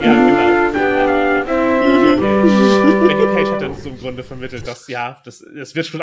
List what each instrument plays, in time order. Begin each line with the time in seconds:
0.00 double bass D4, viola F4, saxophone A4, trumpet F5
0.72 double bass B3, viola D4, saxophone G4, trumpet G5
1.07 trumpet F5
1.45 double bass C4, viola E4, saxophone C5, trumpet E5
1.83 viola F4
2.17 double bass G3, viola G4, saxophone B4, trumpet D5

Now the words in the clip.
Ja, ja mhm. genau. Ja, und mhm. ja, Becky Page hat dann so im Grunde vermittelt, dass ja, das, das wird schon